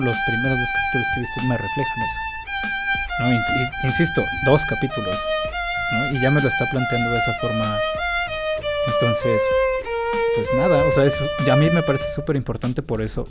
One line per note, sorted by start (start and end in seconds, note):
0.00 1.22 G5
1.22 2.45 A5
2.46 3.07 G5
3.09 3.70 F5
3.71 4.89 G5
4.89 5.50 D#5
5.52 6.13 F5
6.13 6.75 G5
6.78 7.38 F5
7.38 7.98 D#5
7.98 8.27 F5
8.27 8.58 D#5
8.62 9.20 D5
9.20 9.81 C5
9.84 10.44 A#4
10.44 11.03 C5
11.03 12.26 D5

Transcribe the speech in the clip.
Los primeros dos capítulos que he visto me reflejan eso. ¿No? insisto, dos capítulos. ¿No? Y ya me lo está planteando de esa forma. Entonces, pues nada, o sea, eso ya a mí me parece súper importante por eso,